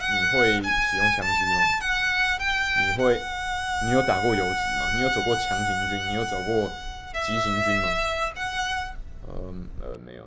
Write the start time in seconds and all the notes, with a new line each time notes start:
0.00 F#5
0.63 G#5
1.21 A5
1.80 F#5
2.39 G5
2.99 F#5
7.13 E5
8.35 F#5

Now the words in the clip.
你会使用枪支吗？你会？你有打过游击吗？你有走过强行军？你有走过急行军吗？呃呃，没有。